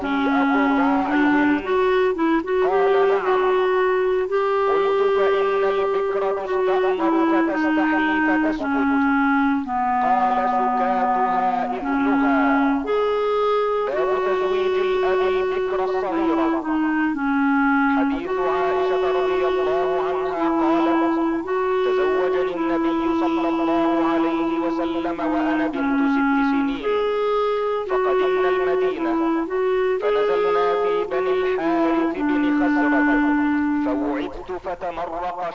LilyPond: \new Staff \with { instrumentName = "clarinet" } { \time 4/4 \tempo 4 = 56 cis'4 d'8 fis'8 e'16 fis'16 g'8 fis'4 | g'2 fis'8 e'8 dis'4 | cis'4 b2 cis'4 | gis'4 fis'2 e'8 dis'8 |
cis'4 fis'2 e'4 | fis'4 e'2~ e'8 dis'8 | cis'4 gis'4 fis'4 e'8 fis'8 | gis'4 fis'8 e'8 d'2 | }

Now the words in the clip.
في أبضاعهن؟ قال نعم. قلت فإن البكر تستأمر فتستحي فتسكت. قال سكاتها إذنها. باب تزويج الأب البكر الصغيرة. حديث عائشة رضي الله عنها قالت تزوجني النبي صلى الله عليه وسلم وأنا بنت ست سنين فقدمنا المدينة. فنزلنا في بني الحارث بن خزرج فوعدت فتمرق